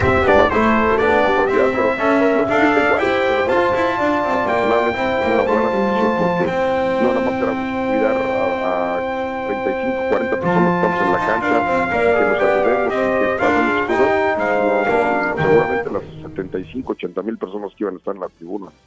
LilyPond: <<
  \new Staff \with { instrumentName = "trumpet" } { \time 4/4 \tempo 4 = 121 e''8 d''8 c''4 d''4 e''4~ | e''4 f''4 g''4 a''4~ | a''4 g''2 a''4~ | a''4 g''2.~ |
g''1~ | g''4 a''2 f''4~ | f''4 g''8 f''8 dis''4 f''4 | g''4 f''2 g''4 | }
  \new Staff \with { instrumentName = "horn" } { \time 4/4 g'4 a'4. g'4 c''8 | e''4. d''8 c''2 | d''2 c''2~ | c''1~ |
c''1~ | c''2. ais'8 c''8 | d''2 c''4 ais'8 gis'8 | g'4 c''4 ais'2 | }
  \new Staff \with { instrumentName = "trombone" } { \time 4/4 c'8 d'8 e'4 d'4 c'8 e'8 | a'8 ais'8 a'4 g'4 f'4~ | f'2 e'4 f'4~ | f'4 e'2.~ |
e'1~ | e'4 f'2. | ais'8 gis'8 g'2 f'4 | dis'2 d'4 ais4 | }
  \new Staff \with { instrumentName = "double bass" } { \time 4/4 c'8 b8 a4 b4 c'4 | cis'4 d'4 e'4 f'8 e'8 | d'8 c'8 ais4 c'8 ais8 a8 g8 | a8 f8 c'2.~ |
c'1~ | c'4 f4 f'8 dis'8 d'8 c'8 | ais4 b4 c'4 d'4 | dis'4 gis4 ais4 dis4 | }
>>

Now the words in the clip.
poquito más de, responsabilidad, pero no se siente igual, pero bueno, pues afortunadamente se tomó una buena decisión porque no nada más era cuidar a, a 35, 40 personas que estamos en la cancha, sin que nos saludemos, sin que pasen muchas cosas, sino seguramente las 75, 80 mil personas que iban a estar en la tribuna.